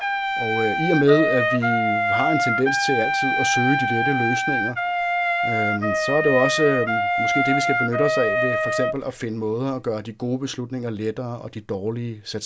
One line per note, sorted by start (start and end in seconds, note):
0.00 1.05 G5
1.06 1.59 D#5
1.61 2.65 F5
2.65 4.75 G5
4.75 5.80 F5
5.81 6.86 D#5
6.86 7.91 F5
7.92 8.97 D#5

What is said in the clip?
Og øh, i og med, at vi har en tendens til altid at søge de lette løsninger, Øhm, så er det jo også øh, måske det, vi skal benytte os af ved for eksempel at finde måder at gøre de gode beslutninger lettere, og de dårlige, sætte